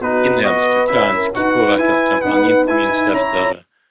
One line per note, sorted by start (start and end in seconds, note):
0.00 0.89 B3
0.00 0.43 D#4
0.00 0.44 F#4
0.00 0.43 B4
0.43 0.88 F#4
0.43 1.10 B4
0.43 0.87 D#5
0.87 1.34 C#4
0.87 1.33 E4
0.87 1.31 E5
1.14 1.35 A#4
1.34 1.77 D#4
1.34 1.78 F#4
1.34 3.12 B4
1.34 1.78 F#5
1.77 2.22 E4
1.77 2.21 G#5
2.21 2.66 B3
2.21 2.67 D#4
2.21 2.65 F#5
2.67 2.89 E4
2.67 3.52 E4
2.67 3.11 G#5
2.89 3.11 D#4
3.12 3.52 C#4
3.12 3.52 C#5
3.12 3.52 A#5